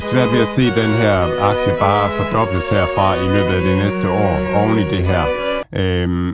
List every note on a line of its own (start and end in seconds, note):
0.00 0.60 G#3
0.00 0.60 G#4
0.00 0.59 B4
0.00 0.59 D#5
0.61 1.21 A#3
0.61 1.78 F#4
0.61 1.20 C#5
0.61 1.19 F#5
1.19 1.77 B3
1.19 2.38 B4
1.19 1.76 D#5
1.76 2.37 G#3
1.76 2.35 G#4
1.76 2.36 E5
2.35 2.98 A#3
2.35 5.62 F#4
2.35 3.26 C#5
2.35 2.95 C#5
2.95 3.57 B3
2.95 3.54 D#5
3.26 3.83 B4
3.57 5.04 F#3
3.57 5.05 C#5
3.83 5.02 A#4
5.04 5.34 B3
5.04 5.63 B4
5.04 5.63 D5
5.38 5.63 C#4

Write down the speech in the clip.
svært ved at se den her aktie bare fordobles herfra i løbet af det næste år, oven i det her. Øhm,